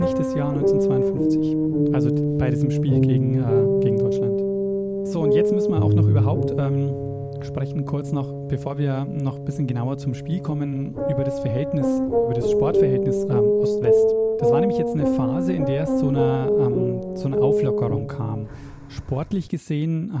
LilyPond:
\new Staff \with { instrumentName = "tuba" } { \time 4/4 \tempo 4 = 104 c'4 g4 dis4 d4~ | d4 c4 g2~ | g4 gis4 gis,4 cis4~ | cis1~ |
cis2. cis'4~ | cis'8 c'8 ais8 gis8 g4 gis4 | a4 ais4 c'4 cis'8 c'8 | ais8 gis8 fis4 gis4 cis4 | }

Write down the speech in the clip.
nicht das Jahr 1952. Also bei diesem Spiel gegen, äh, gegen Deutschland. So, und jetzt müssen wir auch noch überhaupt ähm, sprechen, kurz noch, bevor wir noch ein bisschen genauer zum Spiel kommen, über das Verhältnis, über das Sportverhältnis ähm, Ost-West. Das war nämlich jetzt eine Phase, in der es zu einer, ähm, zu einer Auflockerung kam. Sportlich gesehen